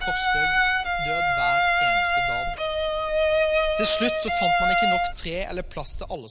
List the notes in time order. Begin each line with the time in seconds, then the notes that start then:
0.00 F#5
0.85 F5
2.57 D#5
4.26 F5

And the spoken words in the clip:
korsdød hver eneste dag. Til slutt så fant man ikke nok tre eller plass til alle